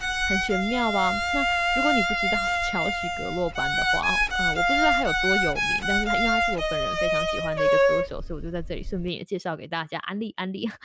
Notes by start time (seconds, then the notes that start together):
0.00 F#5
0.50 F5
3.55 F#5
4.02 G#5
4.30 F#5
4.55 F5
5.04 F#5
5.55 G#5
5.81 F#5
6.05 F5
6.58 D#5
7.57 C#5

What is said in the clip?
很玄妙吧？那如果你不知道 乔许格洛班的话，呃，我不知道他有多有名，但是他因为他是我本人非常喜欢的一个歌手，所以我就在这里顺便也介绍给大家，安利安利